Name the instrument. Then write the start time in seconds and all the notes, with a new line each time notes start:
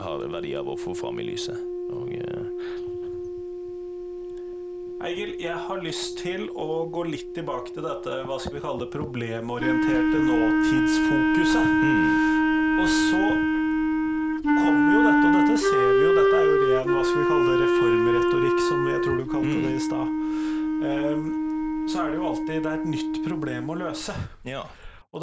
clarinet
0.00 F4
9.59 D#4
14.44 D4
15.61 G4
16.84 F4
19.22 D#4